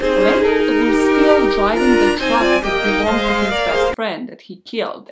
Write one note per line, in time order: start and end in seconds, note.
0.00 0.21 C4
0.00 1.74 D#4
0.00 0.86 G#4
0.00 0.43 C5
0.21 0.43 C#4
0.43 1.74 D#4
0.43 1.74 A#4
0.86 1.72 G4
1.72 2.19 D4
1.72 2.17 F4
1.72 2.16 A#4
1.72 2.18 A#5
2.18 2.62 C4
2.18 2.39 D#4
2.18 2.40 C5
2.18 2.63 G#5
2.39 2.61 F4
2.39 2.62 D5
2.62 3.07 A#3
2.62 2.84 G4
2.62 3.50 D#5
2.62 3.05 G5
2.84 3.06 D#4
3.05 3.49 G#3
3.05 3.50 C5
3.05 3.93 F5
3.49 3.93 A#3
3.49 3.69 A#4
3.49 3.72 D5
3.69 3.91 G#4
3.69 3.94 C5